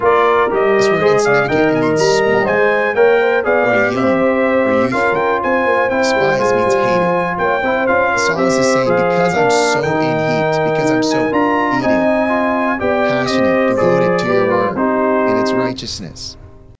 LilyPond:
<<
  \new Staff \with { instrumentName = "trumpet" } { \time 4/4 \tempo 4 = 122 d''4 dis''4. f''8 g''8 gis''16 c'''16 | ais''4 gis''4 g''4 f''4 | e''2 f''8 g''8 gis''4 | g''4 gis''2 g''4 |
f''4 e''4 f''2 | g''2~ g''8 gis''8 ais''4 | gis''2 g''4 dis''4 | d''2 c''2 | }
  \new Staff \with { instrumentName = "horn" } { \time 4/4 ais'2 c''8 d''8 dis''4~ | dis''2 cis''8 c''8 d''4 | c''2 ais'4 c''4~ | c''2. cis''8 c''8~ |
c''8 ais'8 c''2 ais'4~ | ais'1 | dis''2 d''4 c''4~ | c''4 b'4 g'2 | }
  \new Staff \with { instrumentName = "trombone" } { \time 4/4 f'4 g'4 gis'4 ais'4~ | ais'4 c''4 ais'4 gis'8 g'8~ | g'2 f'2 | e'4 f'2~ f'8 e'8 |
f'4 g'4 gis'4 d'4 | dis'2. f'4 | dis'4 f'4 g'2 | gis'4 g'8 f'8 dis'2 | }
  \new Staff \with { instrumentName = "tuba" } { \time 4/4 ais4 g4 gis4 dis4 | g4 gis4 ais4 b4 | c'2 cis'4 c'8 ais8 | c'8 g8 gis8 g8 f4 ais8 c'8 |
cis'4 c'4 f4 ais4 | dis2 dis'4 d'4 | c'2 b4 c'4 | f4 g4 c'2 | }
>>